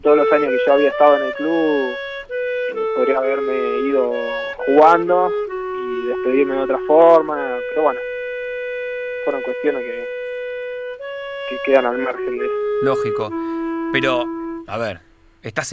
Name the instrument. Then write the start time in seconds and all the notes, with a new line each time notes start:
clarinet
0.03 A4
0.46 B4
0.69 C#5
0.91 D5
1.34 C#5
2.29 B4
2.74 A4
3.20 G#4
4.09 C#5
4.58 B4
4.81 A4
5.05 G#4
5.47 F#4
7.33 B4
10.99 C#5
11.89 B4
12.14 F#4
12.36 G#4
13.27 E4